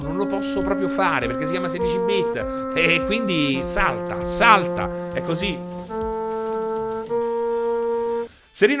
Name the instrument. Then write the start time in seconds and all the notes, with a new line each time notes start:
bassoon
0.00 C#4
1.19 C4
1.76 A#3
2.37 C4
3.52 F3
5.87 A3
7.08 A#3